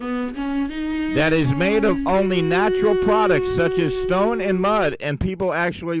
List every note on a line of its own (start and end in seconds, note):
0.00 0.34 B3
0.34 0.69 C#4
0.69 1.40 D#4
1.43 2.13 C#4
2.13 4.95 F#4